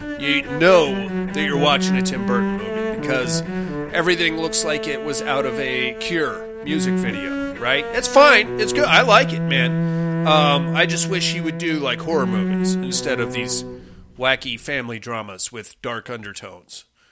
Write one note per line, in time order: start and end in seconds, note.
0.00 0.21 D4
0.21 0.43 C#4
0.46 0.64 B3
0.64 0.85 A3
0.86 1.07 G3
1.07 1.28 F#3
1.30 1.51 G3
1.52 1.70 E3
1.70 2.13 F#3
2.15 2.59 G3
2.59 2.98 A3
2.98 3.19 D3
3.23 3.45 E3
3.46 3.67 F#3
3.67 3.89 D3
3.89 6.66 A3
6.66 7.09 F#3
7.12 7.55 C#4
7.57 8.00 A#3
8.00 8.43 B3
8.43 8.85 B2
8.85 12.09 E3
12.10 12.93 F#3
12.93 13.79 B2